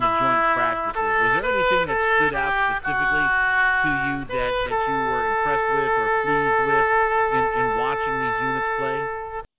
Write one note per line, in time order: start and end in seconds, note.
0.00 0.93 E4
0.94 1.42 A4
1.42 1.87 B4
1.87 2.32 A4
2.32 2.80 G4
2.83 4.25 F#4
4.29 4.70 B4
4.70 9.42 A4